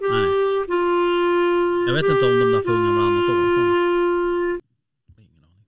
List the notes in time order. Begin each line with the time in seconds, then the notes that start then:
0.00 G4
0.67 F4
1.99 G4
2.63 F4